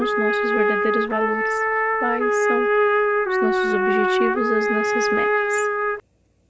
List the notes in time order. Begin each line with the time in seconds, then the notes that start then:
0.00 G#4
1.11 A4
2.19 G#4
3.26 F#4
4.35 G#4